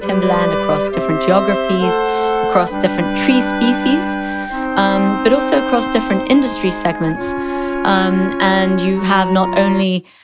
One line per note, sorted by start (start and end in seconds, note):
0.00 0.91 G3
0.00 1.79 G4
0.00 0.90 B4
0.00 0.90 D5
0.90 1.80 C4
0.90 2.65 C5
0.90 1.79 E5
1.79 2.69 A3
1.79 2.68 A4
1.79 2.68 F#5
2.65 4.49 G3
2.65 4.48 D4
2.65 4.44 B4
2.65 6.28 G5
4.49 6.28 C4
4.49 7.16 D#4
4.49 7.15 C5
6.28 7.13 G#3
6.28 8.94 G#5
7.13 8.92 C#4
7.13 8.95 F4
7.13 9.83 C#5
8.93 9.83 F#3
8.93 9.39 F#4
8.93 9.83 A#5
9.40 9.83 F4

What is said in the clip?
timberland across different geographies, across different tree species um, but also across different industry segments. Um, and you have not only